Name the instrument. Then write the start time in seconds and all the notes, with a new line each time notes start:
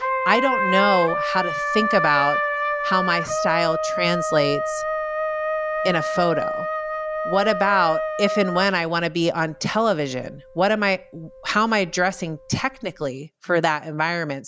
trumpet
0.00 C5
1.07 D5
3.27 D#5
8.70 C5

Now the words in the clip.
I don't know how to think about how my style translates in a photo. What about if and when I want to be on television? What am I, how am I dressing technically for that environment?